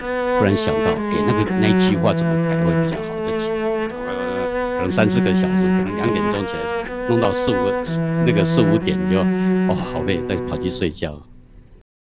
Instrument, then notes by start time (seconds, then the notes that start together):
cello
0.00 B3
0.47 A3
0.97 G#3
1.48 F#3
1.92 E3
2.95 A3
3.90 B3
4.89 F#3
5.87 G#3
6.36 A#3
6.88 B3
7.86 E3
8.80 F#3
9.81 B2